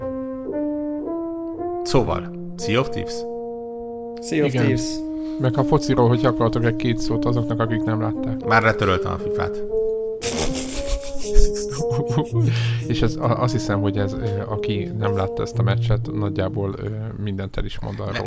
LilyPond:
\new Staff \with { instrumentName = "tuba" } { \time 4/4 \tempo 4 = 116 c'4 d'4 e'4 f'4 | f4 ais2.~ | ais8. dis'2 d'4 dis'16~ | dis'4.~ dis'16 d'4 dis'4 c'16~ |
c'16 ais8 gis8 g8 gis4 a4 ais16~ | ais16 c'8 cis'4 gis4 ais4 ais,16~ | ais,8. dis4 dis'8. d'8 c'8 ais8 | gis8 f8 ais4 ais,4 dis4 | }